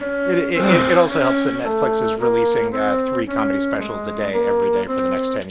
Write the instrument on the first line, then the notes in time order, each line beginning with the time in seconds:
bassoon
0.00 C#4
0.54 C4
1.08 C#4
1.64 A3
2.19 A#3
2.71 C4
3.26 C#4
3.78 G#3
4.32 A#3
4.86 C4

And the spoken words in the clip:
It, it, it, it also helps that Netflix is releasing uh, three comedy specials a day every day for the next 10